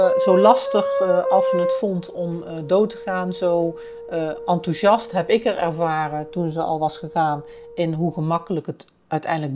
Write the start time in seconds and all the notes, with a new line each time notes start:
0.00 C5
0.61 C#5
1.22 C5
1.82 A#4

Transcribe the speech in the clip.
zo lastig als ze het vond om dood te gaan, zo enthousiast heb ik er ervaren toen ze al was gegaan in hoe gemakkelijk het uiteindelijk